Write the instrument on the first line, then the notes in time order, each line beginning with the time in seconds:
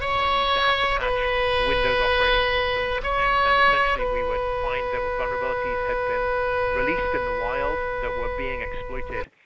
oboe
0.00 C#5
1.01 B4
3.03 C#5
3.98 B4